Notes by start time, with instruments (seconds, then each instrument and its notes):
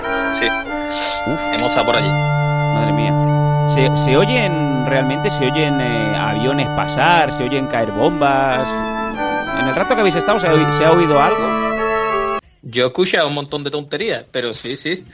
0.00 double bass C#4, trombone E4, trumpet A#4, violin G5
0.32 trumpet A4
0.65 double bass D4, trombone D4, violin F5
1.95 double bass D3
3.27 violin F#5
7.85 double bass D4
8.48 double bass A3, trombone E4, violin A5
9.14 double bass B3, trombone D4, violin G5
9.46 double bass C#4, trombone E4
9.79 double bass D4, trombone F#4, violin F#5
10.11 trombone G4
10.43 double bass D3, trombone A4, trumpet D5
11.12 double bass A3, violin E5
11.43 trombone E4
11.76 trombone A4, trumpet C#5
12.10 trombone G4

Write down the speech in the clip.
Pero sí, Uf, hemos estado por allí. madre mía. ¿Se, se oyen realmente, se oyen eh, aviones pasar, se oyen caer bombas? ¿En el rato que habéis estado se ha, se ha oído algo? Yo he escuchado un montón de tonterías, pero sí, sí.